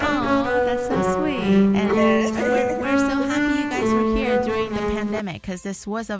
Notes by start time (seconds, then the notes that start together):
0.00 D4
0.23 C#4
0.44 B3
0.94 F#3
1.42 G3
1.91 A3
2.37 B3
2.82 C#4
3.29 D4
3.80 A3
4.24 B3
4.47 A3
4.71 G#3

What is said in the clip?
Oh, that's so sweet. And Yes. we're, we're so happy you guys were here during the pandemic because this was a